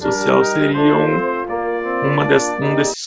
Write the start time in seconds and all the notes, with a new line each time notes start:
0.00 G3 D4 G4 A#4
0.37 D#4
0.73 A3 D4 F4 C5
1.10 C4
1.47 A#3 D5
1.83 C4
2.23 D4
2.59 D#4 G4